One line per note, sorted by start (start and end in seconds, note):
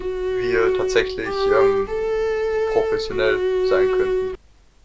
0.00 1.21 F#4
1.24 1.86 G4
1.87 3.10 A4
3.10 4.33 F#4